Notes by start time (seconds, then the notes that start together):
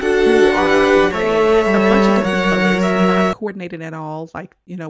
0.00 D4 F#4 A4 F#5
0.54 G4 B4
1.10 A3 A4 C#5 E5
1.65 G3
2.22 F#3 A#4 F#5
2.82 E5